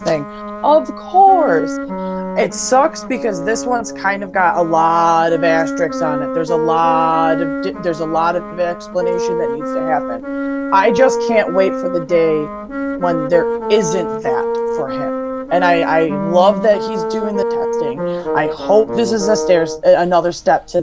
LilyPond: \new Staff \with { instrumentName = "bassoon" } { \time 4/4 \tempo 4 = 97 gis2 cis'4 fis4 | gis4 cis2 gis4~ | gis8 cis'4 c'4 ais8 c'8 cis'8~ | cis'8 gis2 ais4 c'8~ |
c'8 cis'4 ais4 c'4 gis8~ | gis8 cis'8 c'8 ais8 a4 ais4 | c'4 cis'4 g4 a4 | ais4 f8 dis8 cis8 ais,8 dis4 | }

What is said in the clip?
thing." Of course. It sucks because this one's kind of got a lot of asterisks on it. There's a lot of there's a lot of explanation that needs to happen. I just can't wait for the day when there isn't that for him. And I, I love that he's doing the testing. I hope this is a stairs another step to